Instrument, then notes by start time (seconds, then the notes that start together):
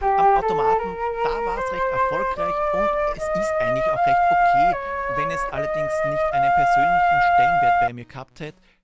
flute
0.01 G4
0.41 A4
0.78 A#4
1.56 C5
2.36 D5
3.17 D#5
3.95 F5
4.72 C#5
5.54 D#5
6.31 F5